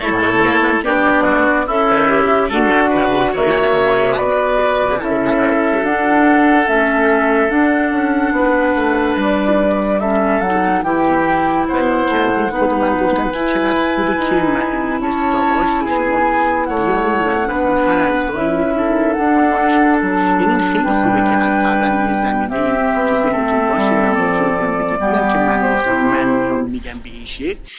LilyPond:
<<
  \new Staff \with { instrumentName = "flute" } { \time 4/4 \tempo 4 = 72 cis''4 d''4 e''4 fis''4 | e''4 d''4 e''4 fis''4 | e''4 fis''2 d''4 | e''8 fis''8 g''4 fis''2 |
gis''2 a''4 gis''4 | fis''2 e''4 fis''4 | a''4 g''2 e''4~ | e''4 d''4.~ d''16 c''4~ c''16 | }
  \new Staff \with { instrumentName = "oboe" } { \time 4/4 a'4 g'8 fis'8 e'4 a'8 b'8 | cis''4 b'4 a'2~ | a'2 b'2 | a'4 g'4 c''4 b'4~ |
b'2 cis''4 gis'4 | cis''4 b'4. a'4.~ | a'4 b'2 g'4 | a'2 g'2 | }
  \new Staff \with { instrumentName = "clarinet" } { \time 4/4 e'4 d'4 a'8 g'8 fis'4~ | fis'2 e'4 d'4 | cis'4 d'2. | cis'8 dis'8 e'2 dis'4 |
e'1~ | e'4 d'4 e'4 d'4~ | d'2. c'4~ | c'2 b4 e'4 | }
  \new Staff \with { instrumentName = "bassoon" } { \time 4/4 a4 b4 cis'4 d'4 | ais4 b4 cis'4 d'4 | a4 d'8 cis'8 b8 a8 g4~ | g8 fis8 e4 b8 a8 b4 |
e'4 dis'4 cis'4 b4 | a4 b4 cis'4 d'4 | fis4 g2 c'8 b8 | a8 g8 f4 g4 c4 | }
>>